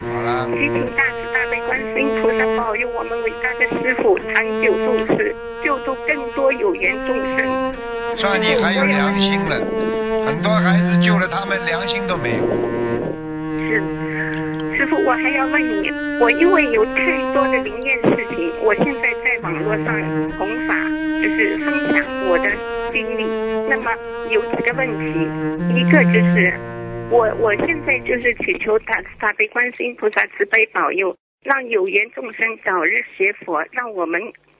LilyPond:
\new Staff \with { instrumentName = "cello" } { \time 4/4 \tempo 4 = 68 ais,4 ais4 a4 ais4~ | ais8. a4 ais2 c'16~ | c'8. ais8 a8 g4 a4 f16~ | f8. ais4 ais,4 dis4~ dis16~ |
dis8. dis'4~ dis'16 d'4 c'4 | ais2 dis4 dis'4~ | dis'8 d'8 c'8 ais8 a4 ais4 | dis4 f4 ais,2 | }